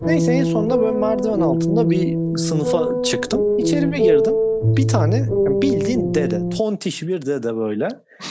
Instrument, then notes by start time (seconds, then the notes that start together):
tuba
0.01 E3
0.67 B3
1.33 E3
2.62 B3
3.32 G#3
3.60 E3
3.97 A3
4.61 A2
5.29 G3
5.93 F3